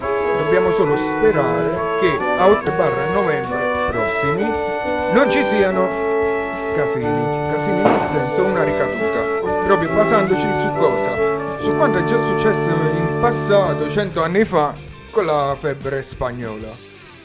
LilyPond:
<<
  \new Staff \with { instrumentName = "trumpet" } { \time 4/4 \tempo 4 = 137 cis''2 b'2 | cis''4 d''4 cis''2 | d''4 e''4 fis''2 | g''4 e''2. |
fis''2.~ fis''8 e''8~ | e''4. d''4 e''4 fis''8~ | fis''8 e''4. d''2~ | d''1 | }
  \new Staff \with { instrumentName = "horn" } { \time 4/4 gis'4 a'2 gis'4 | a'8. g'16 fis'8 gis'8 ais'2 | b'4 a'2 b'4~ | b'4 a'2.~ |
a'2~ a'8 b'4.~ | b'8 a'2 g'4 fis'8~ | fis'8 b'4 a'4 fis'4.~ | fis'1 | }
  \new Staff \with { instrumentName = "trombone" } { \time 4/4 e'2 fis'4 e'4~ | e'4 d'8 e'8 fis'2~ | fis'4 e'4 d'2~ | d'4 cis'2. |
d'1~ | d'8 cis'4 d'4 cis'4 d'8~ | d'4. cis'4 a4.~ | a1 | }
  \new Staff \with { instrumentName = "tuba" } { \time 4/4 cis'8 b8 a4 dis4 e4 | a4 b4 fis2 | b4 cis'4 d'4 b4 | g4 a2. |
d4. d'8 cis'8 b8 a8 g8~ | g8 a4 fis4 e4 d8~ | d8 g4 a4 d4.~ | d1 | }
>>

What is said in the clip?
dobbiamo solo sperare che a ottobre a novembre prossimi non ci siano casini. Casini nel senso una ricaduta. Proprio basandoci su cosa? Su quanto è già successo in passato, cento anni fa, con la febbre spagnola.